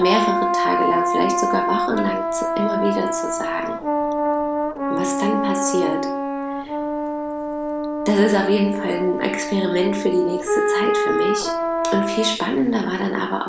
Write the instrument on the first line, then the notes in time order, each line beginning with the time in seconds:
trombone
0.00 F4
1.94 E4
3.82 D4
4.75 C#4
6.66 D4
10.46 G#4
11.43 E4